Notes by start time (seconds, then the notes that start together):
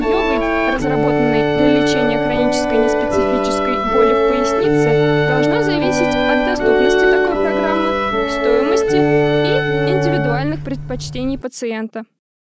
0.00 A3 E4 C#5 A5
0.40 G5
0.78 D3 D4 A4 F#5
1.56 D4
1.91 C#4
2.34 B3 B4
2.70 A3
3.10 G3 E5
3.85 A3 C#4 A4
4.61 D3 D4 F#5
5.37 D4
5.79 B3 B4 G5
6.58 A3 F#4 F#5
7.30 G3 B4 E5
8.09 A3 C#4 A4
8.86 D3 D4 F#5
9.65 C#4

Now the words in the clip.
йогой разработанной для лечения хронической неспецифической боли в пояснице, должно зависеть от доступности такой программы, стоимости и индивидуальных предпочтений пациента.